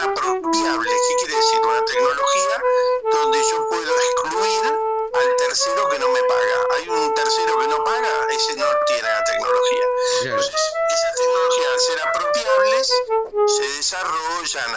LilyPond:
\new Staff \with { instrumentName = "saxophone" } { \time 4/4 \tempo 4 = 140 g'8 fis'8 e'4 b'4 a'4~ | a'8 b'8 cis''4 b'4 a'4~ | a'4 b'4 a'2 | b'4 cis''4 b'2 |
a'1 | d''4 e''4 b'2 | cis''8 dis''8 e''4 b'2 | e''8 d''8 c''4 b'8 a'8 gis'4 | }